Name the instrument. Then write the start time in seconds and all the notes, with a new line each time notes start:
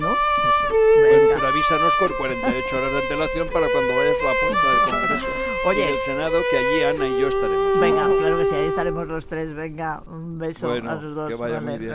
viola
0.00 D5
0.70 A4
1.37 D5
2.09 C5
3.51 B4
4.19 C5
4.53 D5
4.91 E5
5.20 C5
6.26 B4
6.97 G4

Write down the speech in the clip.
¿no? Eso es. Bueno, pero avísanos con 48 horas de antelación para cuando vayas a la puerta del Congreso y del Senado, que allí Ana y yo estaremos. Venga, claro que sí, ahí estaremos los tres. Venga, un beso a los dos vaya muy bien.